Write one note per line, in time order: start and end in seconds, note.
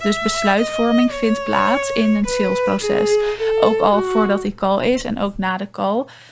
0.00 0.56 E5
0.56 1.10 D#5
1.10 2.22 C#5
2.24 2.80 B4
2.81 3.37 G#4
3.38 3.92 A4
3.92 4.48 F#4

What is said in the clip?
Dus besluitvorming vindt plaats in een salesproces. Ook al voordat die call is en ook na de call.